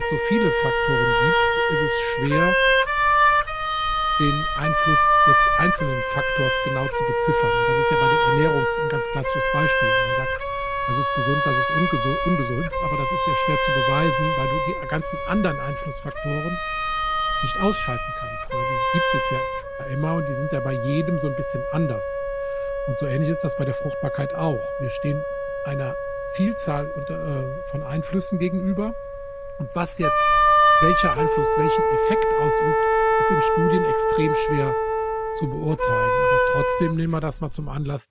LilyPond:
\new Staff \with { instrumentName = "oboe" } { \time 4/4 \tempo 4 = 52 ais'2 c''8 d''8 dis''4 | d''4 c''4 ais'2 | c''4 cis''2 c''4~ | c''4 cis''4 dis''2 |
c''4 cis''2.~ | cis''1~ | cis''2 d''4 a'4~ | a'2. b'4 | }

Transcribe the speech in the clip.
es so viele Faktoren gibt, ist es schwer, den Einfluss des einzelnen Faktors genau zu beziffern. Und das ist ja bei der Ernährung ein ganz klassisches Beispiel. Man sagt, das ist gesund, das ist ungesund, aber das ist ja schwer zu beweisen, weil du die ganzen anderen Einflussfaktoren nicht ausschalten kannst. Die gibt es ja immer und die sind ja bei jedem so ein bisschen anders. Und so ähnlich ist das bei der Fruchtbarkeit auch. Wir stehen einer Vielzahl unter, äh, von Einflüssen gegenüber. Und was jetzt, welcher Einfluss welchen Effekt ausübt, ist in Studien extrem schwer zu beurteilen. Aber trotzdem nehmen wir das mal zum Anlass,